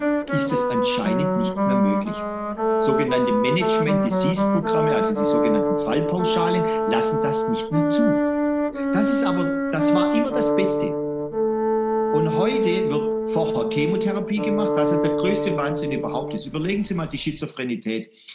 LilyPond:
\new Staff \with { instrumentName = "bassoon" } { \time 4/4 \tempo 4 = 117 d'8 cis'8 b4 fis4 g4 | gis4 a4 b4 a8 g8 | fis8 g8 a4 d2 | a2. d'4~ |
d'4 cis'2 d'4 | d2 a2~ | a1 | d1 | }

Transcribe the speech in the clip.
ist es anscheinend nicht mehr möglich sogenannte Management-Disease-Programme, also die sogenannten Fallpauschalen, lassen das nicht mehr zu. Das ist aber, das war immer das Beste. Und heute wird vorher Chemotherapie gemacht, was ja der größte Wahnsinn überhaupt ist. Überlegen Sie mal die Schizophrenität.